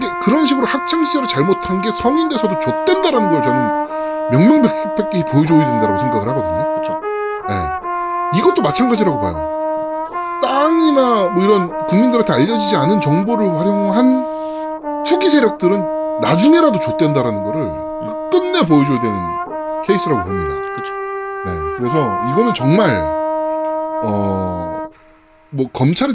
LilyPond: \new Staff \with { instrumentName = "trombone" } { \time 4/4 \tempo 4 = 77 f'2. dis'4 | d'4 dis'2 d'4 | dis'4 gis'8 fis'8 f'4 fis'8 d'8 | dis'4 f'2 dis'4 |
d'4 dis'2 d'4 | dis'1 | f'4 dis'8 f'8 g'2 | f'4 dis'2. | }